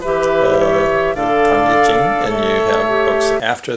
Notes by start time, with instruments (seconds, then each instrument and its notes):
0.00 bassoon E3, clarinet G4, oboe B4, flute E5
0.60 oboe C#5
1.14 bassoon D3, clarinet A4, oboe D5, flute F5
2.28 bassoon A3, oboe C#5, flute E5
2.88 clarinet G4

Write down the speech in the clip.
uh, the Tang Jing, and you have books after